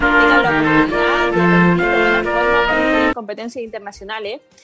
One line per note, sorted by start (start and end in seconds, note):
0.00 0.44 A#3
0.00 0.43 D4
0.00 0.44 F4
0.00 0.65 A#4
0.44 0.89 D#3
0.44 0.87 D#4
0.44 0.62 G4
0.62 0.85 A4
0.62 0.87 C5
0.87 1.33 A#3
0.87 2.67 F4
0.87 1.31 A#4
0.87 1.35 D5
1.31 1.79 F3
1.31 1.75 A4
1.38 1.78 C5
1.78 2.24 A3
1.78 2.24 C5
1.78 2.22 F5
2.24 2.69 A#3
2.24 2.91 A#4
2.24 2.66 D5
2.66 3.13 C4
2.66 3.13 D#4
2.66 3.11 D#5
2.92 3.13 A4